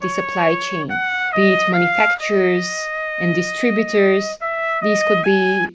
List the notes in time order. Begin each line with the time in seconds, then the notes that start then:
0.01 C#5
0.89 F#5
1.32 D#5
1.73 F5
2.19 D#5
4.40 E5
4.81 D#5
5.23 G#5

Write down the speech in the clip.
the supply chain, be it manufacturers and distributors. These could be